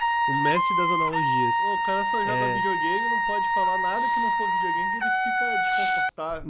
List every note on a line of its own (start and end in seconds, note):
0.00 0.54 A#5
0.54 1.10 C6
1.12 5.01 A#5
5.01 6.09 F#5